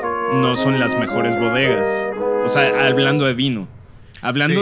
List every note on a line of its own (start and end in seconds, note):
0.00 0.53 A#3
0.00 0.53 F4
0.00 0.56 A#4
0.00 0.53 C#5
0.53 1.07 C4
0.53 1.06 D#4
0.53 0.81 G#4
0.53 1.06 D#5
0.81 1.07 F#4
1.06 1.36 G#3
1.06 1.60 C#4
1.06 1.60 F4
1.06 1.59 F5
1.37 1.63 C#4
1.60 2.15 G3
1.60 2.16 A#3
1.60 2.13 A#4
1.60 2.12 D#5
2.12 3.21 G#3
2.12 3.21 D#4
2.12 3.18 G#4
2.18 3.24 B3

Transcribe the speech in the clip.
no son las mejores bodegas. O sea, hablando de vino. Hablando,